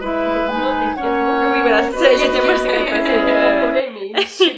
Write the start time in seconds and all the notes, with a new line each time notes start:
0.00 G#3 E4 B4 E5
0.48 D#4 G#5
0.95 C#4 C#5 F#5
1.01 A#3
1.91 B3 F#4 B4 D#5
2.87 C#4 E4 G#4 E5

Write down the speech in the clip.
Peut-être moins efficacement. Ah Oui, voilà, c'est dit, moi, c'est comme c'est mon problème, mais